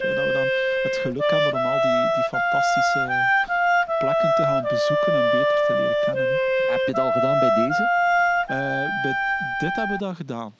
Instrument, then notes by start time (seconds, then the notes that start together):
clarinet
0.00 C5
1.18 D5
1.53 E5
2.32 F5
3.07 G5
3.47 F5
3.86 E5
4.63 D5
6.13 C5
6.93 E5
7.68 F5
8.47 G5